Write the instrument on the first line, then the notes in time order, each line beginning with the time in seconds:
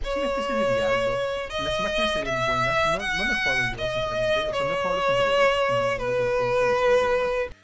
violin
0.04 C#5
1.50 D#5
2.25 E5
2.99 F#5
3.77 D#5
4.52 C#5
5.98 B4